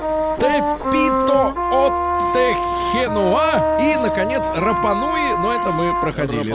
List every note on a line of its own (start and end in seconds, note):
0.00 0.38 D#4
0.40 0.78 D4
0.83 1.55 C4
1.55 3.06 F4
3.06 4.57 D#4
4.58 6.10 F4